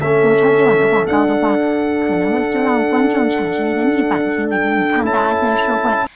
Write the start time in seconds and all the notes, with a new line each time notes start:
0.00 A3 C#4 A4 E5
1.06 D4 F#5
4.50 G5
5.01 C#4 E4 A5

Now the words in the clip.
做超级碗的广告的话，可能会就让观众产生一个逆反心理，就是你看大家现在社会